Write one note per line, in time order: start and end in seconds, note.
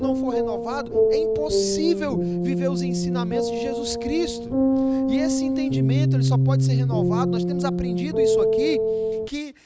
0.00 0.30 C4
0.30 0.90 A#3
0.92 1.48 A3
1.48 2.08 G3
2.11 3.30 F3
3.30 4.50 A#3
4.51 5.69 C4
5.69 6.89 C3
6.91 8.11 F3
8.12 9.28 A3